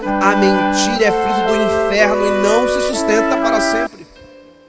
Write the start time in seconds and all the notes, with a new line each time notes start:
0.00 G3 D4 B4 G5
0.95 A3 A4 C5
1.03 F#5
1.46 G4 E5
1.94 B3 F#4 B4 D5
2.90 C#4 E4 A4 E5
3.40 G4